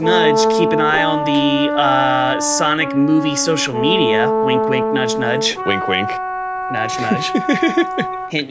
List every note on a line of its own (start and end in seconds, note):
0.00 0.92 A3
0.94 2.78 D4
2.78 3.70 C#4
3.70 5.55 A3
5.55 8.32 F#4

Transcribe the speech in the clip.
nudge keep an eye on the uh, Sonic movie social media. Wink wink nudge nudge. Wink, wink. nudge nudge. Hint